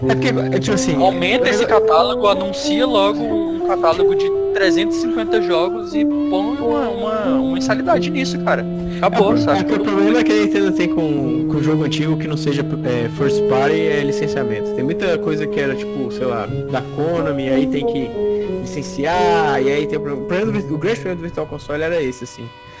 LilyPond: \new Staff \with { instrumentName = "tuba" } { \time 4/4 \tempo 4 = 91 c4 c'4 b8 a8 b8 cis'8 | d'4 e'8 f'8 g'4 e'4 | f'4 d'4 ais4 c'4 | f2 d'4 dis'4~ |
dis'4 dis2. | gis1~ | gis4 cis4 cis'8 c'8 ais8 gis8 | fis4 gis2 cis4 | }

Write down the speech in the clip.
É porque, é tipo assim. Aumenta eu- esse catálogo, anuncia logo um catálogo de 350 jogos e põe uma, uma, uma mensalidade nisso, cara. Acabou, É, sabe? porque o problema é que a Nintendo tem com, com jogo antigo que não seja é, first party é licenciamento. Tem muita coisa que era tipo, sei lá, da Konami, aí tem que licenciar, e aí tem o problema. o grande problema do Virtual Console era esse, assim.